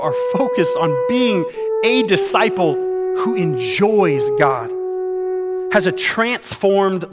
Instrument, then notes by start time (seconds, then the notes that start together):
horn
0.00 B4
1.54 A4
2.12 G4
2.28 F#4
3.80 G#4
4.57 F#4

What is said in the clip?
are focused on being a disciple who enjoys God, has a transformed